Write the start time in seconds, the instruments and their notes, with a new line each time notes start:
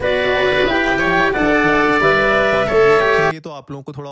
0.00 tuba B3, cello F#4, oboe B4, clarinet D5
0.66 tuba E4, cello G4, clarinet G5
0.98 oboe C#5
1.32 tuba D4, cello A4, oboe D5, clarinet F#5
1.99 tuba G3, cello B4, clarinet E5
2.67 tuba A3, cello A4, oboe C#5
3.00 cello G4